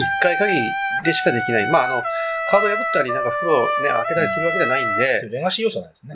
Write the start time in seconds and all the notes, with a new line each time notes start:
0.00 G5
1.03 F#5
2.03 E5
3.07 D5
4.04 E5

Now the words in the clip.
一、回限りでしかできない。まああの、カード破ったりなんか袋をね、開けたりするわけじゃないんで、レガシー要素なんですね。